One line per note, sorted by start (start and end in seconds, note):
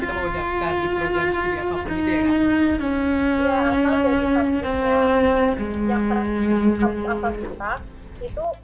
0.00 1.85 F4
1.88 2.79 D#4
2.79 4.63 C#4
4.63 5.56 C4
5.58 7.42 G#3